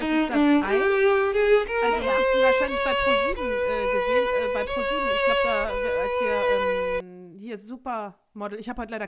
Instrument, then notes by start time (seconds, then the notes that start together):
violin
0.00 D#4
0.31 D4
0.68 G4
1.33 G#4
1.67 A#4
2.01 C5
2.67 C#5
3.35 B4
4.67 C#5
5.68 B4